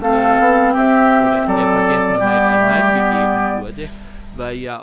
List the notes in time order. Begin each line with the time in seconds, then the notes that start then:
0.00 A3 C4 A4 F5
0.39 B3
0.73 C4 G4 E5
1.46 F#3 A4 D5
2.19 G3 B3 G4
2.57 A3
2.92 B3